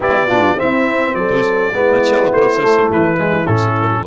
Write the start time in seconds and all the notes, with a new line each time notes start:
0.00 B3 E4 G4 D5
0.27 D4 F4
0.56 C4 E4 E5
1.14 F#3 A4 D5
1.72 G#3 B3 E4
2.32 A3 C5
2.60 A3
2.90 E3 B4
3.17 G#3
3.46 A2 C#4 A4